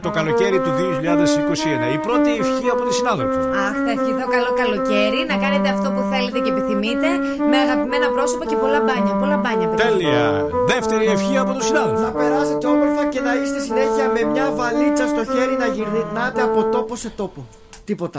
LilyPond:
\new Staff \with { instrumentName = "bassoon" } { \time 4/4 \tempo 4 = 114 gis8 ais8 c'4 d'4 dis'4 | d'8 c'8 b4 c'4 cis'8 c'8 | b4 c'4 g2 | c'4 cis'4 d'4 b4 |
a4 g4 a4 d4 | b8 a8 g4 a4 d4 | d'4 cis'4 a4 d4 | d'4 c'4 gis4 a4 | }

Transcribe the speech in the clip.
το καλοκαίρι του 2021. Η πρώτη ευχή από τη συνάδελφο. Αχ, θα ευχηθώ καλό καλοκαίρι. Να κάνετε αυτό που θέλετε και επιθυμείτε. Με αγαπημένα πρόσωπα και πολλά μπάνια. Πολλά μπάνια, παιδιά. Τέλεια. Δεύτερη ευχή από τον συνάδελφο. Να περάσετε όμορφα και να είστε συνέχεια με μια βαλίτσα στο χέρι να γυρνάτε από τόπο σε τόπο. Τίποτα